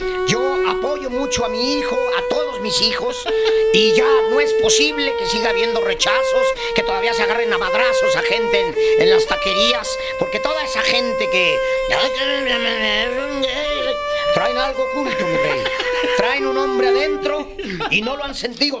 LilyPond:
\new Staff \with { instrumentName = "violin" } { \time 4/4 \tempo 4 = 110 fis'2 b'2~ | b'2 a'2~ | a'4 ais'2 c''4 | ais'2 c''4 ais'4 |
a'4 d''4 c''2~ | c''1~ | c''4 d''2 c''4~ | c''4 b'4 g'2 | }